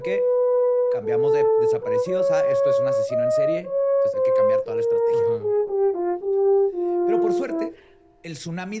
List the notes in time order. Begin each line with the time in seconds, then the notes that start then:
0.00 B4
1.03 A4
1.82 B4
2.05 C#5
3.09 D#5
3.63 C#5
4.13 C5
4.66 A#4
5.41 G#4
5.68 G4
5.93 F4
6.21 G4
6.72 F4
7.47 E4